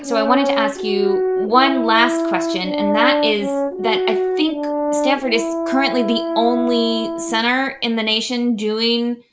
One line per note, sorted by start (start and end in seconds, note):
0.00 0.74 C#4
0.75 1.49 F#4
1.51 2.62 E4
2.62 3.35 D4
3.35 3.71 C#4
3.71 4.45 F#4
4.46 5.20 D4
5.22 7.44 E4